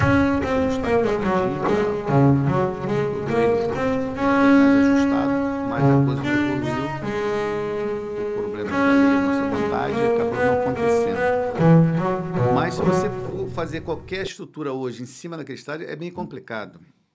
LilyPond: \new Staff \with { instrumentName = "double bass" } { \time 4/4 \tempo 4 = 145 cis'4 c'4 ais8 gis8 fis4 | gis4 cis4 fis4 gis4 | ais4 c'4 cis'2~ | cis'2 cis4 d'4 |
dis'4 gis2.~ | gis4 cis'2 gis4 | ais4 b4 ais4 b4 | e4 fis4 b,4 fis4 | }